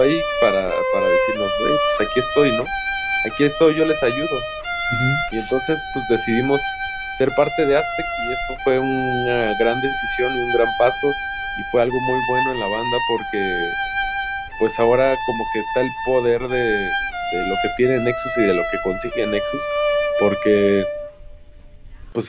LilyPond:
\new Staff \with { instrumentName = "violin" } { \time 4/4 \tempo 4 = 91 d''4 c''4 d''4 dis''4 | g''4 dis''2 f''4 | g''2. f''4~ | f''4 g''2.~ |
g''2 a''4 ais''4 | g''2 a''2~ | a''4 g''4 f''4 e''4~ | e''4 d''2. | }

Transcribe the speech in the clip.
ahí para, decirnos, pues aquí estoy, ¿no? Aquí estoy, yo les ayudo. Y entonces, pues decidimos ser parte de Aztec y esto fue una gran decisión y un gran paso y fue algo muy bueno en la banda porque pues ahora como que está el poder de, lo que tiene Nexus y de lo que consigue Nexus porque pues